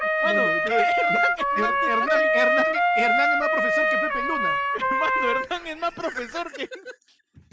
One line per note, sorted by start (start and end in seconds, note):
0.00 0.68 D#5
0.68 1.37 F5
1.39 2.06 C#5
2.06 2.73 D#5
2.73 3.41 F5
3.41 4.09 D#5
4.09 4.78 C#5
4.80 5.48 C5